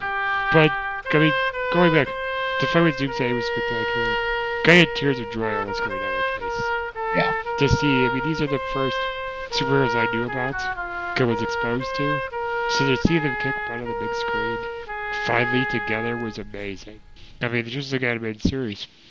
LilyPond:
\new Staff \with { instrumentName = "oboe" } { \time 4/4 \tempo 4 = 117 g'2 c''4 b'4 | c''2 ais'2~ | ais'2~ ais'8 a'8 ais'8 c''8~ | c''8 ais'4 a'4 ais'4.~ |
ais'8 c''2 ais'4. | gis'8 fis'8 f'4 ais'4 c''4 | ais'4. gis'4. ais'4~ | ais'4 gis'2. | }